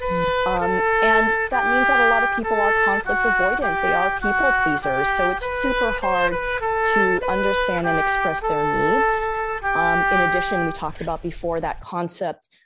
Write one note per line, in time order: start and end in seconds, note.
0.00 0.60 B4
0.60 1.50 A4
1.51 2.41 G4
2.43 3.03 A4
3.05 3.61 F#4
3.61 4.20 G4
4.20 4.80 F#4
4.82 5.41 G4
5.41 6.01 B4
6.02 6.31 C5
6.31 6.60 B4
6.60 7.20 A4
7.21 7.81 B4
7.82 8.41 G4
8.41 9.61 A4
9.61 10.81 G4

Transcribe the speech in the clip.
Mm. Um, and that means that a lot of people are conflict avoidant, they are people pleasers. So it's super hard to understand and express their needs. Um, in addition, we talked about before that concept